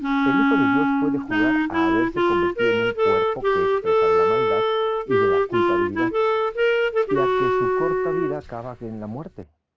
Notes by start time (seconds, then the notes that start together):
0.00 C#4
1.27 D#4
1.70 E4
2.13 F4
2.55 A#4
2.95 A4
3.41 G4
3.82 A4
5.07 G4
5.49 F4
5.92 E4
6.11 A4
6.54 A#4
6.93 A4
7.07 G4
7.14 F#4